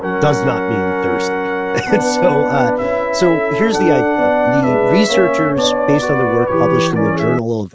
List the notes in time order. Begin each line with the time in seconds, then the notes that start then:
0.00 F#3 C#4 A#4 F#5
1.85 B3 D4 B4
2.77 C#4 E4 E5
3.26 A4
3.70 D4 F#5
4.17 B3 D5
4.62 G#3 B4 E5
5.07 A#3 C#4 C#5
5.55 B3 D4 D5
6.01 F#4 B4
6.46 E3 G4 C#5
6.94 C#4 A#4 D5
7.14 G#4 E5